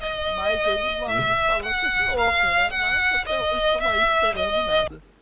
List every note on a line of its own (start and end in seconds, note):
0.00 1.07 D#5
1.07 1.61 E5
1.62 2.16 F#5
2.17 2.70 F5
2.70 3.24 F#5
3.26 3.80 D#5
3.80 4.34 E5
4.35 4.88 D#5